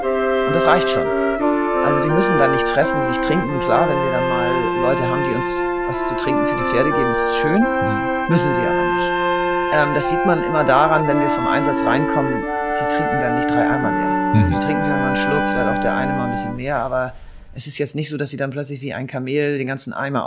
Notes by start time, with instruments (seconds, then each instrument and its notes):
0.00 bassoon C4, clarinet G4, oboe C5, flute E5
1.03 bassoon C#4, oboe A#4
1.37 bassoon D4, clarinet F4, oboe A4, flute D5
1.72 bassoon C4
2.07 bassoon A#3, oboe D5, flute G5
2.77 bassoon C4, clarinet E4, oboe C5
3.47 bassoon F3, clarinet F4, flute A5
5.53 bassoon F4
5.91 bassoon E4
6.22 bassoon D4, oboe D5
6.56 bassoon C4
6.90 bassoon A#3, flute G5
7.59 bassoon C4, clarinet E4, oboe C5
8.28 bassoon F3, clarinet F4, flute A5
9.66 bassoon F4
10.02 flute G5
10.34 flute A5
10.52 bassoon E4
11.03 bassoon D4, clarinet E4, oboe E5
11.40 bassoon C#4
11.75 oboe A4
12.40 bassoon D4, clarinet D4, flute F#5
13.81 bassoon F#3, flute A5
14.49 bassoon G3, oboe B4, flute G5